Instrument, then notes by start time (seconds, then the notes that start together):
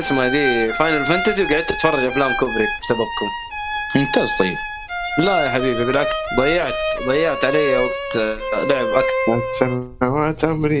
violin
0.00 G5
0.67 F5
1.38 G#5
2.08 G5
2.45 G#5
2.81 A#5
3.50 G#5
4.88 F5
5.58 D#5
6.26 F5
6.66 D#5
6.97 C#5
8.39 C5